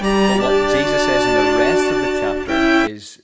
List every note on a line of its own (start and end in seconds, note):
0.00 0.41 G3
0.00 0.82 G4
0.00 2.47 D5
0.00 0.40 A#5
0.40 2.46 D4
0.40 2.45 A5
0.82 2.47 F#4
2.46 2.87 C#4
2.46 2.87 E4
2.46 2.87 E5
2.46 2.87 G5